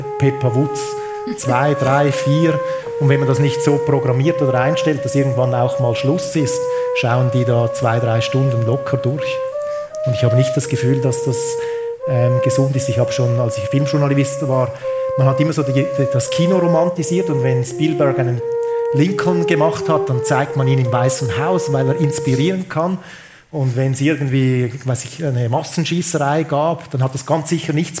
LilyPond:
\new Staff \with { instrumentName = "horn" } { \time 4/4 \tempo 4 = 85 gis'2 cis''4 c''4 | ais'2 c''4 cis''4~ | cis''4 b'4 cis''2~ | cis''4 c''8 d''8 dis''4 ais'4~ |
ais'4 c''4 cis''2~ | cis''4 c''4 cis''4 c''4 | ais'4 f'4 ais'4 gis'4 | g'8 a'8 ais'8 c''8 ais'2 | }